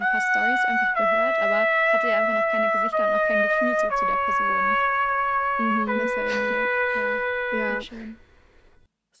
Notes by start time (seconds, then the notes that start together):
0.00 F#5
0.95 E5
2.92 D#5
3.90 C#5
5.87 B4